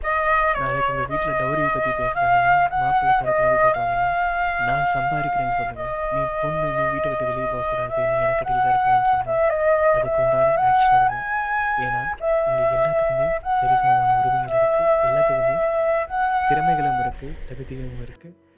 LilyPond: \new Staff \with { instrumentName = "flute" } { \time 4/4 \tempo 4 = 112 dis''4 cis''4 dis''2 | f''4 fis''4 dis''4 f''4~ | f''2~ f''8. dis''4~ dis''16~ | dis''2~ dis''8. e''4 fis''16~ |
fis''4~ fis''16 e''8 dis''4 e''4 fis''16~ | fis''8. gis''2 e''4~ e''16~ | e''4 fis''2 e''4~ | e''2 fis''2 | }